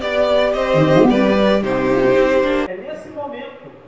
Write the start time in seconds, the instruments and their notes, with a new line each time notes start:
0.00 cello B3, viola G4, violin D5
0.53 cello C4, violin C5 D#5
1.09 cello G3, violin B4 D5
1.62 cello C3, viola D#4, violin G4 C5
2.16 cello C4
2.43 cello A#3, viola D4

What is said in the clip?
O muro caiu. É nesse momento,